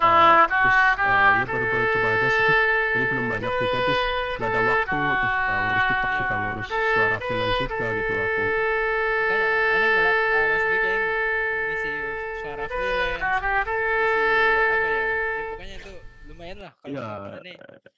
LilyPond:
\new Staff \with { instrumentName = "oboe" } { \time 4/4 \tempo 4 = 123 e'4 fis'4 g'4 a'4~ | a'2. b'4~ | b'4 a'4 fis'2~ | fis'4.~ fis'16 a'4 b'4 a'16~ |
a'1~ | a'1~ | a'2 b'4 fis'8 g'8 | a'1 | }